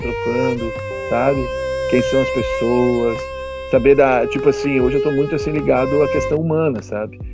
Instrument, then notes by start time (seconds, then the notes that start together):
violin
0.00 A#4
0.56 C5
4.03 G#4
5.75 C5